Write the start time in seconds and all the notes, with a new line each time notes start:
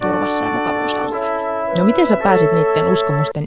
0.00 D4 F#4 A4 D5
1.11 C#4 E4 E5
1.67 B4
2.20 A3 A4 C#5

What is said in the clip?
turvassa ja mukavuusalueella. No miten sä pääsit niiden uskomusten